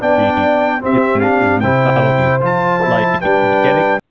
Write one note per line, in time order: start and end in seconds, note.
0.00 0.81 B3
0.00 0.80 D4
0.00 0.81 D5
0.00 0.82 G5
0.80 1.20 C4
0.80 1.62 C4
0.80 1.61 G4
0.80 1.19 E5
1.19 1.61 D4
1.19 1.59 F5
1.60 2.41 C3
1.60 2.40 E4
1.60 3.21 C5
1.60 2.40 G5
2.40 3.21 F3
2.40 2.80 F4
2.40 3.20 A5
2.82 3.22 E4
3.20 4.00 G3
3.20 4.00 D4
3.20 4.00 B4
3.20 4.00 G5